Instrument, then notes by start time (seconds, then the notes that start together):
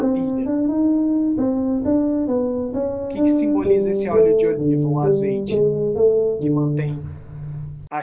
tuba
0.00 C4
0.45 D4
0.67 D#4
1.37 C4
1.84 D4
2.27 B3
2.73 C#4
3.16 D4
3.64 G3
4.11 A3
4.57 D3
5.02 G3
5.50 G#3
5.95 A3
6.40 D3